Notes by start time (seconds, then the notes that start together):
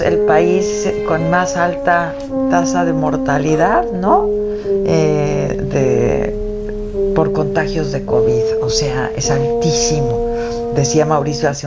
0.03 G#3
1.18 C#4
2.29 C4
3.46 A#3
4.03 G#3
4.63 G3
5.77 G#3
6.92 G3
8.07 A3
9.23 A#3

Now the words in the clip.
el país con más alta tasa de mortalidad, ¿no? Eh, de por contagios de COVID, o sea, es altísimo. Decía Mauricio hace